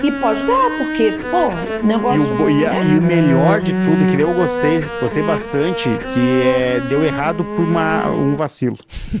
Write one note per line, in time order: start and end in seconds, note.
0.00 0.59 C#4
0.59 1.19 D#4
1.21 1.51 B3
1.52 1.66 A#3
1.66 1.80 A3
1.80 2.70 G#3
2.71 3.01 F#3
3.01 3.60 E3
3.60 4.20 F#3
4.21 4.81 B3
4.84 5.11 A#3
5.11 5.41 G#3
5.41 6.01 A#3
6.02 6.62 C4
6.63 7.22 C#4
7.22 8.39 G#3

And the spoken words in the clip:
E pode dar, porque, pô, E negócio. o, bo- e, a- né? e o melhor de tudo, que eu gostei, gostei bastante, que é, deu errado por uma, um vacilo.